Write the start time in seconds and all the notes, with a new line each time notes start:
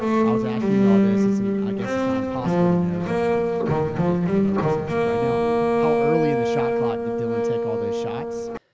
0.00 A3
0.61 G3
1.84 C4
2.44 F3
3.06 A#3
3.68 D#3
3.97 F3
4.26 G3
4.61 D#3
4.88 A#3